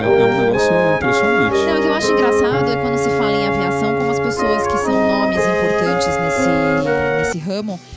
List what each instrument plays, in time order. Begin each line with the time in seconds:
0.00 tuba G3, horn A#4, trumpet G5
0.07 trombone A#3
0.50 tuba G#3, trombone D#4, horn C5, trumpet G#5
0.99 tuba C#4, trombone C#4, horn G#4, trumpet F5
1.48 tuba G3, horn A#4, trumpet D#5
2.00 tuba G#3, trombone C4, horn G#4
2.50 tuba C#3, trombone C#4, trumpet F5
4.36 tuba C#4, trombone F4, trumpet D#5
4.63 trumpet C#5
4.83 tuba C4, trombone D#4, trumpet D#5
5.34 tuba G#3, trombone G#4, horn C5
5.85 tuba C#4, horn C#5, trumpet F5
6.36 tuba C4
6.84 tuba A#3, trombone A#4, trumpet F#5